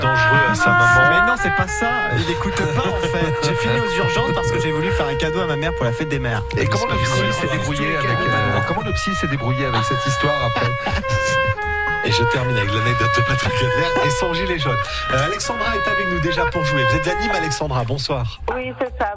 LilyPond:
\new Staff \with { instrumentName = "oboe" } { \time 4/4 \tempo 4 = 109 dis'4 f'4. g'8 gis'4 | ais'1~ | ais'1 | c''2 cis''2 |
dis''4 cis''2. | c''4 gis'4 ais'8 b'8 cis''4~ | cis''8 b'2 cis''8 dis''4 | cis''4. c''16 ais'16 c''4 gis'4 | }